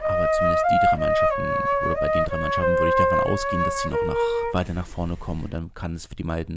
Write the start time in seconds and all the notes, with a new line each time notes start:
0.00 D#5
0.63 F5
0.97 D#5
1.30 C#5
1.94 D#5
2.29 C#5
2.61 C5
3.25 C#5
3.91 A#4